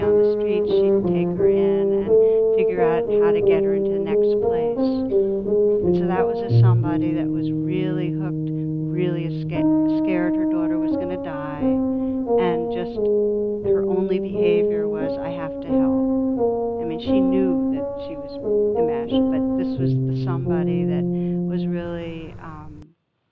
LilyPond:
\new Staff \with { instrumentName = "tuba" } { \time 4/4 \tempo 4 = 88 gis4 g8 f8 g4 a4 | ais8 gis8 g4 gis8 ais8 c'8 g8 | gis8 f8 ais8 ais,8 dis2~ | dis2 dis'2 |
cis'4 c'4 ais4 gis4 | g4 gis4 cis'4 c'4 | ais4 c'4 cis'4 gis8 ais8 | c'4 c4 f2 | }